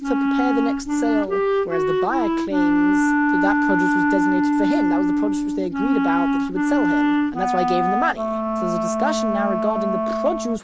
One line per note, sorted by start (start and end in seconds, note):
0.00 0.81 C#4
0.85 1.25 D4
1.27 1.67 G4
1.67 2.07 F#4
2.07 2.48 E4
2.48 5.69 D4
5.69 6.50 C#4
6.52 7.32 D4
7.32 8.13 B3
8.14 10.58 A3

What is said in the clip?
to prepare the next sale. Whereas the buyer claims that that produce was designated for him. That was the produce which they agreed about that he would sell him. And that's why I gave him the money. So there's a discussion now regarding the produce,